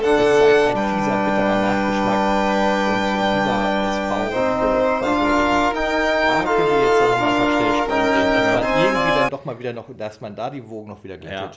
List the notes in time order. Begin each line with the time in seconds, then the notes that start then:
0.00 D3 D4 A4 F#5
0.73 G3 B4 G5
4.29 C4 D#4 C5
5.01 D4 F4 F5
5.23 A#4
5.72 D#4 G5
6.44 F4 A4 F5
7.18 D4 A#4
7.86 C#4 D#4 G5
8.60 C4 C5 G#5
8.93 F4 D5